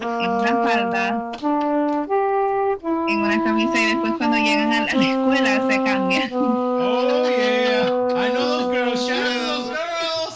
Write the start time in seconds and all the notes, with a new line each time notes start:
0.00 A#3
1.40 D4
2.06 G4
2.80 E4
4.18 D4
4.89 C4
6.28 B3